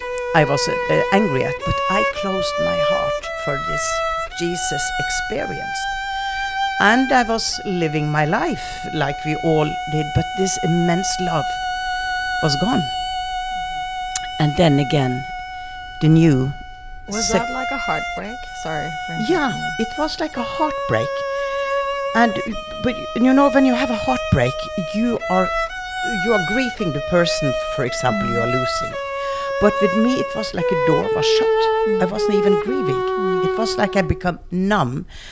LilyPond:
\new Staff \with { instrumentName = "violin" } { \time 4/4 \tempo 4 = 56 b'4. cis''8 d''4 e''4 | fis''4 g''2 fis''4~ | fis''1~ | fis''1 |
f''4 fis''2 cis''4~ | cis''4 dis''2~ dis''8 e''8 | fis''4 dis''4 e''4 cis''4~ | cis''8 b'8 a'4 gis'8 fis'4. | }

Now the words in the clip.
I was uh, angry at, but I closed my heart for this Jesus experienced. And I was living my life like we all did, but this immense love was gone. And then again, the new. Was that like a heartbreak? Sorry for yeah, it was like a heartbreak. And but you know when you have a heartbreak, you are you are grieving the person, for example, you mm-hmm. are losing. But with me, it was like a door was shut. Mm. I wasn't even grieving. Mm. It was like I become numb